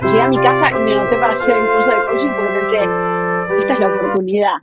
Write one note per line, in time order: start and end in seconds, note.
0.00 0.69 C3
0.00 0.34 E4
0.00 0.70 G4
0.00 0.32 C5
0.34 0.69 F4
0.34 0.70 D5
0.70 1.05 C4
0.70 1.40 G4
0.70 3.48 C5
0.70 1.39 E5
1.07 1.42 B3
1.39 2.11 A3
1.39 2.06 F4
1.39 2.08 F5
2.06 2.79 G3
2.06 2.76 G4
2.06 2.78 E5
2.76 3.48 F3
2.76 3.46 A4
2.76 4.17 D5
3.48 4.17 G3
3.48 4.01 G4
3.48 4.17 B4
4.02 4.17 F4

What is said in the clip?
Llegué a mi casa y me anoté para hacer el curso de coaching porque pensé, esta es la oportunidad.